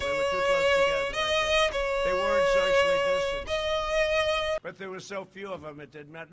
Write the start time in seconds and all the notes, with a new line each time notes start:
0.00 C#5
1.12 D#5
1.72 C#5
3.47 D#5